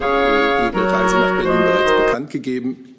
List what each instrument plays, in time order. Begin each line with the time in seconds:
0.00 bassoon C#3, clarinet G#4, oboe C#5, flute F5
0.73 bassoon F#3, clarinet F#4, oboe A#4, flute C#5
1.43 bassoon F3, oboe C5, flute D#5
1.84 bassoon D#3